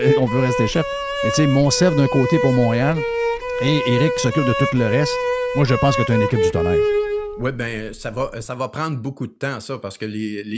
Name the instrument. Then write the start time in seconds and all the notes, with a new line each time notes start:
violin
0.00 A4
0.26 B4
0.73 C#5
1.64 B4
2.94 A#4
3.40 B4
4.30 C#5
4.75 B4
5.66 C#5
6.09 B4
6.34 A4
6.53 G#4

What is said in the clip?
on veut rester chef, mais tu sais, Monsef d'un côté pour Montréal et Éric qui s'occupe de tout le reste. Moi, je pense que tu as une équipe du tonnerre. Oui, ben ça va, ça va prendre beaucoup de temps, ça, parce que les, les